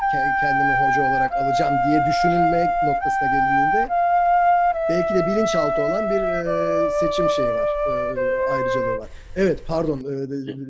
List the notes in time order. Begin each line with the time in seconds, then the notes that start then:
0.00 G5
1.29 F5
3.00 G5
3.88 F5
4.73 E5
6.45 D5
8.15 C5